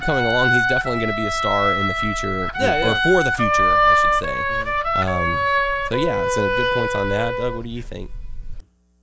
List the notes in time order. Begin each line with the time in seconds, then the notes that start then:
0.00 F#5
0.84 E5
2.53 F#5
3.38 D5
4.22 C#5
4.64 D5
4.84 E5
5.06 C#5
5.91 B4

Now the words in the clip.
coming along. He's definitely going to be a star in the future, Yeah, or for the future, I should say. Um, so yeah, so good points on that. Doug, what do you think?